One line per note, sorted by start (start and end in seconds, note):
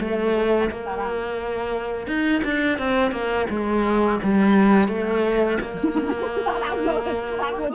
0.00 0.70 A3
0.70 2.07 A#3
2.07 2.42 D#4
2.44 2.78 D4
2.78 3.11 C4
3.11 3.46 A#3
3.49 4.19 G#3
4.23 4.88 G3
4.88 5.58 A3
5.60 7.68 A#3